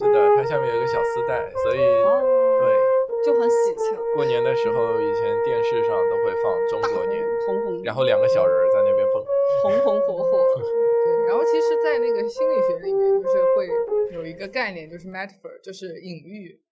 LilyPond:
\new Staff \with { instrumentName = "horn" } { \time 4/4 \tempo 4 = 136 gis'4 ais'2~ ais'8 c''8 | cis''4 c''2 ais'4~ | ais'8 a'8 ais'2.~ | ais'1~ |
ais'2 c''2~ | c''4 cis''2 c''4 | ais'1 | c''4 g'4 c''4 ais'8 gis'8 | }